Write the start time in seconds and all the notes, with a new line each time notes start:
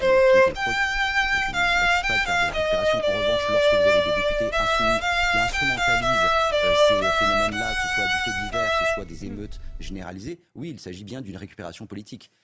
0.00 C5
0.55 G5
1.52 F5
2.03 G5
2.25 F5
2.53 D#5
3.02 D5
4.52 E5
5.01 F5
5.52 G5
5.77 F5
6.02 E5
6.51 D5
7.01 E5
7.52 F#5
8.52 E5